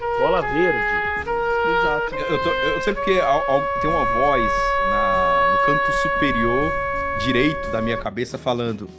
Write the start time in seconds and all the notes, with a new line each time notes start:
0.00 A#4
0.40 G#4
1.26 A#4
2.11 C5
2.94 C#5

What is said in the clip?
bola verde. Exato. Eu, eu, tô, eu sei porque tem uma voz na, no canto superior direito da minha cabeça falando.